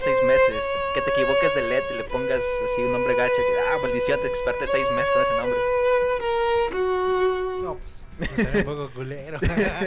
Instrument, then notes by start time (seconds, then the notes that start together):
violin
0.00 C5
0.51 C#5
2.09 B4
4.66 C#5
5.43 B4
6.19 A#4
6.72 F#4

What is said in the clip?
seis meses. Que te equivoques de LED y le pongas así un nombre gacho. Que, ah, maldición, te experte seis meses con ese nombre. No, pues, estaría un poco culero.